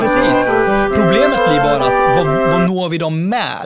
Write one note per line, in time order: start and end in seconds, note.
0.00 0.45 B3
0.00 0.46 D4
0.00 0.24 D5
0.00 0.89 G5
0.25 0.45 C5
0.45 0.65 A3
0.45 1.34 G4
0.45 0.89 B4
0.65 0.87 G3
0.89 1.33 C4
0.89 1.78 C5
0.89 1.31 E5
1.31 1.56 B3
1.31 1.79 A4
1.31 1.76 F5
1.58 1.77 A3
1.77 2.21 B3
1.77 2.67 G4
1.77 2.22 D5
1.77 2.22 G5
2.22 2.67 C4
2.22 2.67 C5
2.22 2.67 E5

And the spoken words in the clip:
Precis. Alltså... Problemet blir bara att vad, vad når vi dem med?